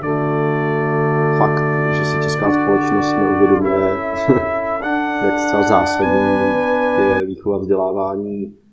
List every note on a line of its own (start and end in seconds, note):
0.00 2.40 D3
0.00 2.41 A3
0.00 2.44 F#4
0.00 3.62 D5
2.42 3.62 D4
2.42 3.60 F#4
2.42 6.01 A4
3.60 4.82 C#4
3.60 4.80 E4
3.60 4.82 E5
4.82 7.20 D4
4.82 6.02 D4
4.82 6.02 F#5
6.01 7.20 B3
6.01 7.20 B4
6.01 7.20 G#5